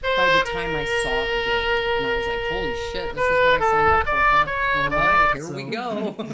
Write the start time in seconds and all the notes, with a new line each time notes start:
0.03 C5
0.45 A#4
3.16 B4
3.59 A4
4.06 D5
4.46 C#5
4.90 D5